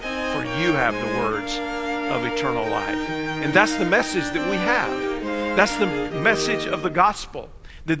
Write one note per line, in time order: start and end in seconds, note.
0.00 0.41 C4
0.00 1.31 D#4
0.00 0.43 D#5
0.00 0.45 G#5
0.41 0.84 A#3
0.41 0.87 C#5
0.41 0.88 G5
0.87 1.31 G#3
0.87 1.31 C5
0.87 1.32 G#5
1.31 2.62 A#3
1.31 2.62 D4
1.31 4.35 A#4
1.31 2.62 F5
2.62 4.35 D#4
2.62 3.06 D#4
2.62 3.69 G5
3.07 3.49 D#3
3.49 4.14 D#4
3.69 3.90 F5
3.92 5.23 G5
4.14 4.34 D4
4.34 4.56 C4
4.34 4.79 D4
4.34 4.78 D5
4.58 4.79 B3
4.79 5.02 C4
4.79 5.66 D#4
4.79 5.21 G4
5.02 5.21 A#3
5.21 5.64 G#3
5.21 5.63 C5
5.21 6.10 F5
5.63 6.09 A#3
5.63 6.12 D4
5.63 5.84 A#4
5.88 6.08 G#4
6.08 6.99 D#3
6.08 6.99 A#3
6.08 6.95 G4
6.08 6.97 D#5